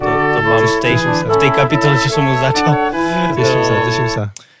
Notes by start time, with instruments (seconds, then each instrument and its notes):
0.00 tuba D3, saxophone F#4, oboe A4, flute D5
0.41 tuba A3, saxophone E4, flute C#5
0.82 tuba E3, oboe G#4, flute B4
1.03 saxophone D4
1.26 tuba A3, saxophone C#4, oboe E4, flute A4
1.66 tuba C#4, saxophone E4, oboe A4, flute E5
2.08 tuba A3, saxophone A4, oboe C#5
2.53 tuba D4, oboe D5, flute F#5
2.71 oboe C#5
2.91 tuba E4, saxophone E4, oboe B4, flute G#5
3.35 tuba A3, oboe C#5, flute A5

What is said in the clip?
To, to mám Teš- v, tej, sa. v tej kapitole, čo som už začal. Teším sa, Um, teším sa.